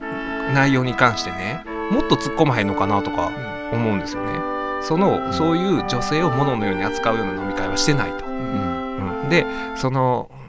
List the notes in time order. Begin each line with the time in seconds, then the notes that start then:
0.00 A3 C#4 E4 A4
0.82 G#3 B3 E5
1.64 A3 E4 A4 C#5
2.46 D3 D4 F#5
3.31 D4
4.09 B3 G4 D5
4.92 C4 E5
5.72 G3 B3 D5
6.15 A3 C4
6.56 A#3 D4 G5
6.98 C4
7.18 D4
7.38 B3 F5
8.21 C4 E5
9.03 A3 A4 F5